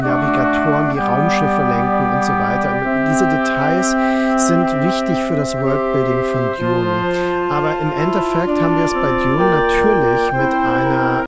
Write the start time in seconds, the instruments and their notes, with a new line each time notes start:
0.00 clarinet A3, bassoon D4, oboe F#4, flute D5
0.95 bassoon G3, clarinet B3, oboe G4
2.81 bassoon C4, clarinet C4, flute E5
5.62 clarinet G4, oboe C5
6.57 bassoon F3, clarinet F4, flute A5
7.50 bassoon F4
7.96 bassoon E4
8.45 bassoon D4, oboe D5
8.93 bassoon C4
9.37 bassoon A#3, flute G5
10.32 bassoon C4, clarinet E4, oboe C5
10.81 oboe A#4